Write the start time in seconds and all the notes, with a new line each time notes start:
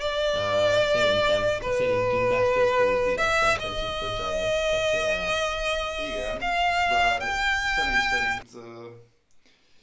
0.00 D5
1.61 B4
3.17 E5
3.59 D#5
6.41 F5
7.20 G5